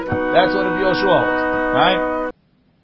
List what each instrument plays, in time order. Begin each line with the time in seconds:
0.00 bassoon B2, clarinet D#4, flute B4
0.06 oboe F#4
1.14 bassoon B3, flute D#5